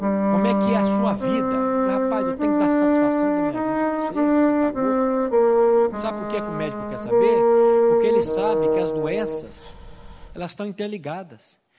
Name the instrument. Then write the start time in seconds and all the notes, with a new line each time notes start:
bassoon
0.00 G3
1.19 C4
2.37 D4
3.53 D#4
4.14 D4
4.73 C4
5.30 A#3
5.91 G#3
7.09 A#3
8.24 D#3